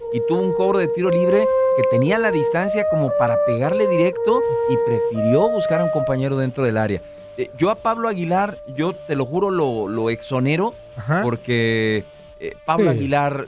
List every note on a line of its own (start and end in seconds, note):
0.00 1.02 A#4
1.02 2.05 C5
2.06 2.58 A#4
2.58 3.07 D#5
3.07 3.59 D5
3.61 4.12 C5
4.12 5.14 A#4
5.14 6.18 D#5
6.18 13.16 D5